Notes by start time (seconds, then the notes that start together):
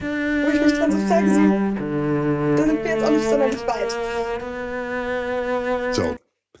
0.00 D4
0.88 G3
1.79 D3
2.66 A3
3.53 A#3
4.40 B3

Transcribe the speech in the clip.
Wo ich mich dann so frage, so, da sind wir jetzt auch nicht sonderlich weit. So,